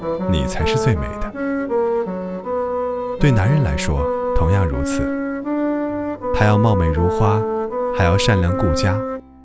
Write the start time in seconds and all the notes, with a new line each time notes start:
0.00 E3
0.17 F#3
0.58 A3
0.93 G#3
1.33 C#4
1.68 A#3
2.05 F#3
2.42 B3
3.18 F#3
3.94 B3
4.70 C#4
5.43 D4
6.20 B3
6.94 A3
7.69 B3
8.45 C4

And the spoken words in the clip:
：“你才是最美的。”对男人来说，同样如此。他要貌美如花，还要善良顾家，